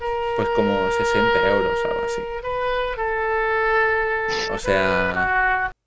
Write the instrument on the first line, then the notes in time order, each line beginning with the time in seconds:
oboe
0.00 A#4
2.42 B4
2.96 A4
4.64 B4
5.13 F#4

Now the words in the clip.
pues como 60 euros, algo así. O sea,